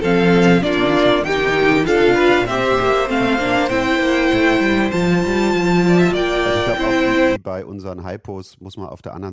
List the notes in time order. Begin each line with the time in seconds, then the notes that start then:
0.00 F3 C4 A4 F5
0.61 A#3 D4 F4 D5
1.23 D#3 D#4 G4 G5
1.85 D4 F4 A4 F5
2.14 B4
2.46 C4 G4 C5 E5
2.80 A#3
3.07 A3 C4 F5
3.39 A#3 D4
3.69 C4 E4 G5
3.99 A#3
4.33 A3
4.60 G3
4.91 F3 F4 A5
5.23 G3
5.54 F3
5.87 D5
5.98 E5
6.12 A#3 D5 G5
6.76 C4 E4 C5